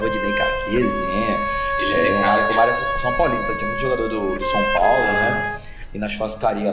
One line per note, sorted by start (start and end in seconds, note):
0.00 0.80 C5
0.80 4.40 C#5
4.40 4.80 C5
4.81 5.61 G#4